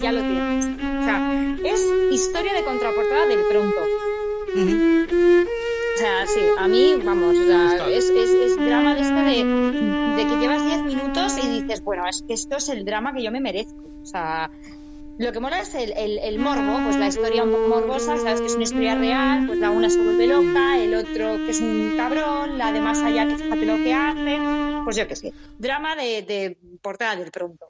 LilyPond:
\new Staff \with { instrumentName = "viola" } { \time 4/4 \tempo 4 = 77 c'4 cis'4 fis'4 gis'4~ | gis'4.~ gis'16 fis'16 e'8 f'8 ais'4 | gis'8 fis'8 f'4 fis'4 d'8 cis'8 | b8 d'4. cis'4 d'4~ |
d'1~ | d'4 cis'4 a4 ais4 | c'4 f'2 dis'4~ | dis'4 d'4 dis'4 d'4 | }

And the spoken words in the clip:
ya lo tienes. O sea, es historia de contraportada del pronto. O sea, sí, a mí, vamos, o sea, es, es drama de este de, de que llevas 10 minutos y dices, bueno, es que esto es el drama que yo me merezco. O sea, lo que mola es el, el, el morbo, pues la historia un poco morbosa, sabes que es una historia real, pues la una se vuelve loca, el otro que es un cabrón, la de más allá que fíjate lo que hace. Pues yo qué sé, drama de, de portada del pronto.